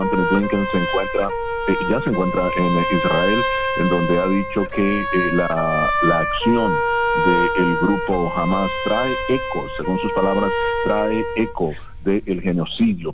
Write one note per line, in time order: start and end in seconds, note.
0.00 0.41 A#4
0.41 1.27 C5
1.28 2.12 A#4
2.12 4.69 C5
4.70 5.55 C#5
5.55 6.40 D5
6.40 8.11 A#4
8.11 9.82 C5
9.83 11.54 A#4